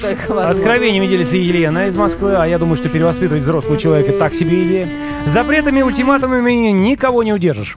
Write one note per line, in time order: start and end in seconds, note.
0.00 0.23 B3
0.24 0.47 A3
0.47 0.71 G3
0.74 0.96 A3
0.96 1.44 B3
1.45 1.69 E4
1.70 1.93 B3
1.93 2.17 E3
2.17 2.40 B2
2.40 3.60 B3
3.62 3.82 A3
3.82 4.30 G3
4.31 4.79 E4
4.83 5.74 D4
5.74 6.22 C#4